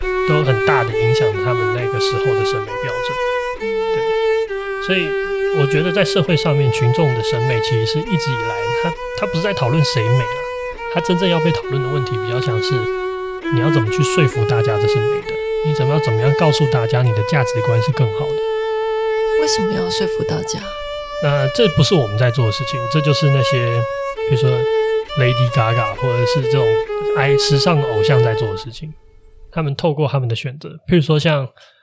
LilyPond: \new Staff \with { instrumentName = "violin" } { \time 4/4 \tempo 4 = 67 fis'8 g'8 a'8 fis'8 g'4 b'4 | a'4 g'2 a'4~ | a'4 ais'4 b'2 | ais'4 fis'2 e'8 fis'8 |
gis'4 a'2 b'4 | a'2. d''4~ | d''4 cis''2 a'4 | d''8 cis''8 b'8 a'8 gis'4 a'4 | }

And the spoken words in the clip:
都很大的影响他们那个时候的审美标准。嗯，对。所以我觉得在社会上面，群众的审美其实是一直以来，他他不是在讨论谁美了。他真正要被讨论的问题，比较像是你要怎么去说服大家这是美的？你怎么要怎么样告诉大家你的价值观是更好的？为什么要说服大家？那这不是我们在做的事情，这就是那些比如说 Lady Gaga 或者是这种 爱时尚偶像在做的事情。他们透过他们的选择，譬如说像